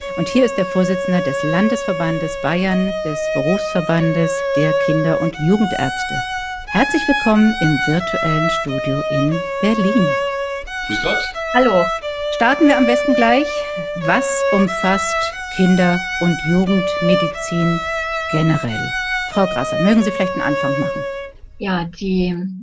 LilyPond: \new Staff \with { instrumentName = "violin" } { \time 4/4 \tempo 4 = 90 cis''1 | dis''2 cis''2 | fis''2 gis''4 fis''4 | e''4 dis''4 cis''2 |
fis''4 e''4 d''2~ | d''4 cis''4 e''4 fis''4~ | fis''4 d''4 e''2 | fis''4 dis''4 cis''2 | }